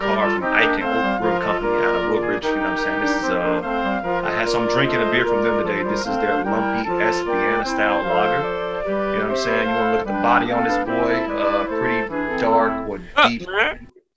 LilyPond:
<<
  \new Staff \with { instrumentName = "flute" } { \time 4/4 \tempo 4 = 149 d''4 dis''4 f''4. dis''8 | d''2 ais'2 | c''4 f''4. dis''8 d''4 | dis''4 d''4 c''4 f''4 |
g''4 a''4 g''2 | f''4 d''2 e''4 | f''4 g''4 f''4 e''4 | d''4 c''4 b'8 a'4. | }
  \new Staff \with { instrumentName = "oboe" } { \time 4/4 ais'8 a'8 g'4 c''4 ais'8 a'8 | ais'4. gis'8 g'2~ | g'4 c''4 ais'8 a'8 ais'4 | c''4 ais'4 a'8 ais'8 c''4 |
ais'4 a'4 d''4 c''4~ | c''2 b'4 c''4~ | c''4 b'4 a'4 g'8 a'8 | b'4 a'4 gis'4 e'4 | }
  \new Staff \with { instrumentName = "clarinet" } { \time 4/4 g'8 f'8 dis'8 d'8 c'4 f'4~ | f'2 dis'2~ | dis'8 d'8 c'4 f'2~ | f'2. c'8 d'8 |
e'4 f'2 e'4 | a'2 g'2 | a'4 d'4 c'8 d'8 e'4~ | e'2 d'8 c'4. | }
  \new Staff \with { instrumentName = "bassoon" } { \time 4/4 g4 c'8 ais8 a8 g8 f4 | ais4 ais,4 dis4 dis'8 d'8 | c'8 ais8 a8 g8 f4 ais4 | a4 ais4 f8 g8 a4 |
g4 f4 ais4 c'4 | f2 g4 c'8 b8 | a4 g4 a8 b8 c'4 | gis4 a4 e4 a,4 | }
>>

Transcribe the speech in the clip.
card from Ike and Oak Brewing Company out of Woodridge. You know what I'm saying? This is uh, I had so I'm drinking a beer from them today. This is their Lumpy S Vienna style lager. You know what I'm saying? You want to look at the body on this boy? Uh, pretty dark or deep. man.